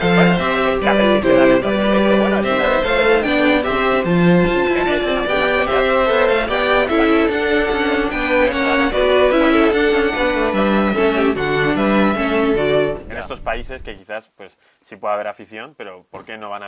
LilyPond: <<
  \new Staff \with { instrumentName = "violin" } { \time 4/4 \tempo 4 = 148 f''4 e''4 d''4 c''4 | d''2 e''4 f''4 | g''4 e''4 a''2~ | a''4 g''4 e''4. f''8 |
g''4 e''4 fis''2 | g''4 fis''4 d''4 e''4 | fis''2 e''2 | fis''4 e''2 d''4 | }
  \new Staff \with { instrumentName = "violin" } { \time 4/4 c''2 b'4 g'4 | b'2 c''2 | d''4 c''2. | d''2 c''2 |
d''4 a'2. | b'4 cis''4 b'4. a'8~ | a'4 b'2 a'8 g'8 | fis'4 b'4 a'2 | }
  \new Staff \with { instrumentName = "viola" } { \time 4/4 a'4 g'4. f'8 e'4 | g'2. a'4 | d'4 g'4 f'2~ | f'4 g'2 a'4 |
g'4 e'4 d'2~ | d'4 cis'4 fis'4 e'4 | d'2. cis'4 | d'2 cis'4 fis'4 | }
  \new Staff \with { instrumentName = "cello" } { \time 4/4 f4 c'4 g4 c4 | g2 c'8 b8 a4 | b4 c'4 f4 f'8 e'8 | d'8 c'8 b4 c'4 b8 a8 |
b4 cis'4 d'4 cis'4 | b4 ais4 b4 cis'4 | d'8 cis'8 b8 a8 g4 a4 | d4 g4 a4 d4 | }
>>